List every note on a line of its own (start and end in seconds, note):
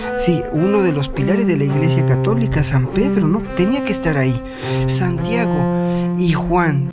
0.00 0.56 B3
0.56 1.14 C4
1.16 1.70 G3
1.70 2.86 C3
2.91 3.46 G3
3.46 4.61 C4
4.62 5.18 C3
5.18 6.91 F3